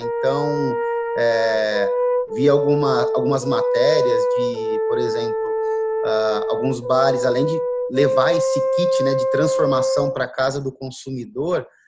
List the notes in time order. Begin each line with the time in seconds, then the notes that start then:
0.00 A#4
1.71 B4
2.28 A4
3.41 B4
4.53 A4
6.82 B4
7.93 C5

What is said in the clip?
Então, é, vi alguma, algumas matérias de, por exemplo, uh, alguns bares, além de levar esse kit né, de transformação para casa do consumidor,